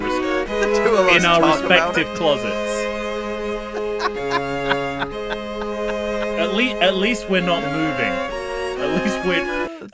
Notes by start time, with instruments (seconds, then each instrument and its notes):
0.00 cello B3, viola D#4, violin F#4 B4
0.22 cello A#3, violin C#5
0.47 cello G#3, viola G#4, violin B4 D#5
0.70 violin E5
0.91 cello A#3, viola F#4, violin C#5 F#5
1.15 cello C4, viola D#4, violin D#5
1.37 cello C#4, viola E4, violin C#5 E5
1.60 viola F#4, violin D#5
1.83 cello G#3, viola G#4, violin C5
4.14 cello C#3, violin C#5 F5
5.10 cello G#3, violin C5 D#5
7.36 cello C#4, violin C#5 F5
7.83 cello C4
8.30 cello A#3, viola F#4, violin A#5
8.76 cello C4, violin D#5 G#5
9.21 cello C#4, viola F4, violin C#5
9.45 cello D4, violin B4